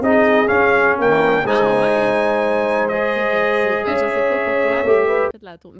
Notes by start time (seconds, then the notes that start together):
0.00 C4 D#4 G#4 D#5
0.47 C#4 F5
0.98 A#3 A#4 G5
1.45 G#3 D#4 C5 G#5
2.88 G#4 D#5
3.86 C#4 C#5 E5
4.83 A3 G4
5.07 B4